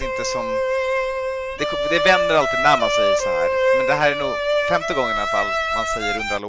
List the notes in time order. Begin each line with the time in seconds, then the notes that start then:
0.00 C5
1.58 D5
2.40 E5
2.79 D5
3.19 C5
4.00 D5
4.80 E5
5.99 F5
6.18 G5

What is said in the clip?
inte som... Det, det vänder alltid när man säger så här, men det här är nog femte gången i alla fall man säger under alla